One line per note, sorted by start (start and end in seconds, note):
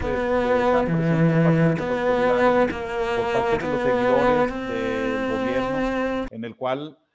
0.00 0.87 B3
0.87 1.77 E3
1.79 2.68 B3
2.71 3.60 A#3
3.60 4.48 B3
4.48 6.27 C4